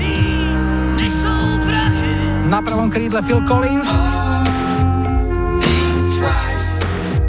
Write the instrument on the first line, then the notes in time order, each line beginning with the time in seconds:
clarinet
0.00 D#4
3.17 C#4
4.21 C4
5.26 F4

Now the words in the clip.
Na pravom krídle Phil Collins.